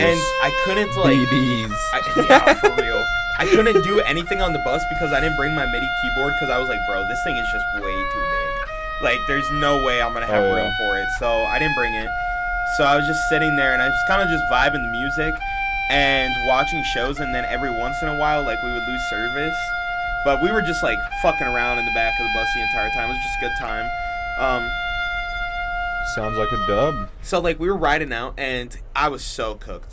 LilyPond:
\new Staff \with { instrumentName = "oboe" } { \time 4/4 \tempo 4 = 71 c''4 cis''4 dis''4 f''4 | dis''4 f''2.~ | f''4~ f''16 cis''4 dis''4.~ dis''16~ | dis''16 fis''4 gis''4 f''4.~ f''16~ |
f''2~ f''16 g''4.~ g''16~ | g''16 f''2.~ f''8.~ | f''4 g''2. | f''2. dis''4 | }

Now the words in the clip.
and I couldn't like, BBs. I, yeah, for real. I couldn't do anything on the bus because I didn't bring my MIDI keyboard because I was like, bro, this thing is just way too big. Like, there's no way I'm gonna have Oh, yeah. room for it. So I didn't bring it. So I was just sitting there and I was kind of just vibing the music and watching shows. And then every once in a while, like we would lose service, but we were just like fucking around in the back of the bus the entire time. It was just a good time. Um, Sounds like a dub. So like we were riding out, and I was so cooked.